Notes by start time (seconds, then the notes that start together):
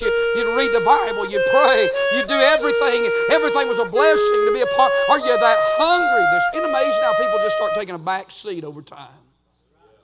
0.01 A#4
1.33 C5
1.93 C#5
2.27 D#5
2.59 A#4
3.93 G#4
4.60 C#5
5.20 D#5
5.88 F5
6.52 D#5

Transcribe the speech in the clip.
You, you'd read the Bible, you'd pray, you'd do everything. Everything was a blessing to be a part. Are you that hungry? This it's amazing how people just start taking a back seat over time.